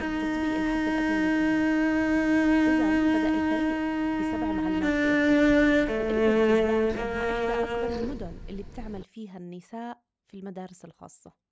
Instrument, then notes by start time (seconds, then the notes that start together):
cello
0.00 D#4
4.82 D4
5.87 A3
6.95 A#3